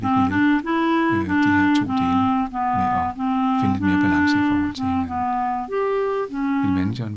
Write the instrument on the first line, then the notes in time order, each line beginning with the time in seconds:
clarinet
0.01 C4
0.29 D4
0.63 E4
1.25 D4
1.85 C4
2.51 B3
3.16 C4
3.78 D4
4.74 C4
5.06 B3
5.68 G4
6.28 C#4